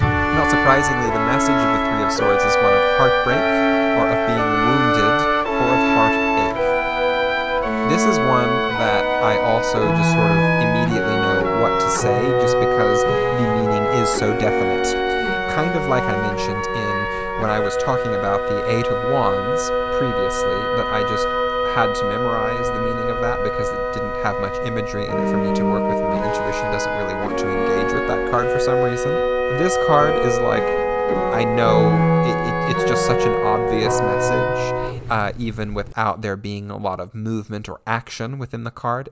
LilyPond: <<
  \new Staff \with { instrumentName = "oboe" } { \time 4/4 \tempo 4 = 55 d''4 e''4 g''2 | fis''4 a''4 g''4 fis''4~ | fis''4 gis''4 fis''8 e''8 dis''4~ | dis''8 e''8 fis''2 cis''4 |
dis''1~ | dis''1 | b'4 cis''4 dis''2~ | dis''4 cis''2 b'4 | }
  \new Staff \with { instrumentName = "flute" } { \time 4/4 a'2 d''4 e''4 | d''4 a'4 b'4 cis''4 | b'2 ais'4 fis'4 | gis'4 fis'4 ais'2 |
b'1~ | b'2. ais'4 | gis'4 fis'2. | gis'2 fis'2 | }
  \new Staff \with { instrumentName = "trombone" } { \time 4/4 fis'4 e'4 b'4 a'4~ | a'4 e'2. | dis'4 e'8 dis'8 cis'4 b4~ | b4 cis'4 fis'2~ |
fis'1~ | fis'2. dis'4~ | dis'4 cis'4 b2~ | b2 ais4 dis'4 | }
  \new Staff \with { instrumentName = "double bass" } { \time 4/4 d'4 cis'4 b4 cis'4 | d'4 cis'4 b4 a4 | b4 e4 fis4 b,4 | gis4 ais4 fis2 |
b1~ | b2. g4 | gis4 ais4 b4. ais8 | gis8 fis8 e4 fis4 b,4 | }
>>